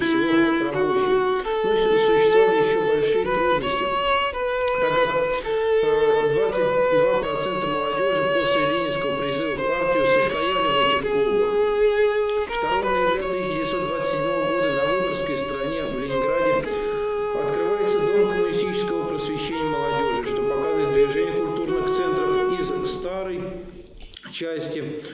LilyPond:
\new Staff \with { instrumentName = "violin" } { \time 4/4 \tempo 4 = 83 e'4 fis'4 a'2~ | a'8 b'8 cis''4 b'4. a'8~ | a'4 b'4 cis''2~ | cis''4~ cis''16 c''4 cis''4 gis'8.~ |
gis'4~ gis'16 ais'8 b'8 cis''4.~ cis''16~ | cis''2~ cis''16 c''8. gis'4~ | gis'2. ais'4 | gis'2 fis'2 | }